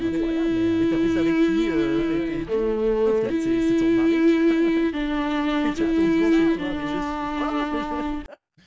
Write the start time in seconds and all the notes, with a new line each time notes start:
0.00 E4
2.47 A3
3.29 E4
4.93 D4
5.76 E4
6.58 D4